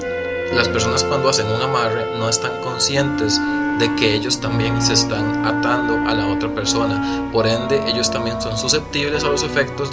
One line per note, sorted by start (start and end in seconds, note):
0.00 0.73 B4
0.75 2.92 A4
2.92 4.38 D4
4.39 5.13 C#4
5.13 6.59 D4
6.59 7.32 C#4
7.36 8.82 A3